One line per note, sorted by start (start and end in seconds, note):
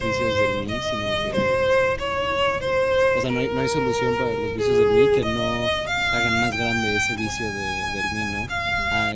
0.00 0.65 C5
0.68 1.32 D#5
1.32 1.97 C5
1.99 2.60 C#5
2.60 3.25 C5
3.28 4.57 A#4
4.57 5.22 G#4
5.22 5.86 D#5
5.86 6.51 F5
6.51 7.17 G5
7.17 8.47 G#5
8.49 9.12 F5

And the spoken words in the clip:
vicios del mí, sino que... O sea, no hay, no hay solución para los vicios del mí que no hagan más grande ese vicio de- del mí, ¿no? Ah,